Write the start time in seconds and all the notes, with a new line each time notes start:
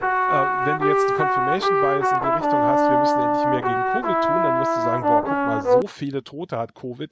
0.01 F#4
0.80 G4
1.18 F#4
1.62 G4
2.01 F#4
2.23 E4
2.41 D4
3.63 F#4
4.03 E4
5.02 D4
5.25 C#4
5.63 B3